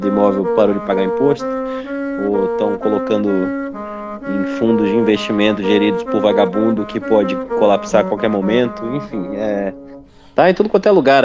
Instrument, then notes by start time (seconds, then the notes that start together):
bassoon
0.00 C4
0.42 A#3
0.67 G#3
0.90 A#3
1.37 C4
1.84 C#4
2.32 A#3
2.80 C4
3.24 C#4
3.73 G#3
4.20 C#4
4.65 A#3
5.13 G#3
5.61 A#3
6.05 C4
6.27 A#3
6.51 C4
6.75 G#3
6.99 C#4
7.21 C4
7.49 A#3
7.69 G#3
7.90 F#3
8.15 G#3
8.40 F#3
8.62 G#3
9.09 C#3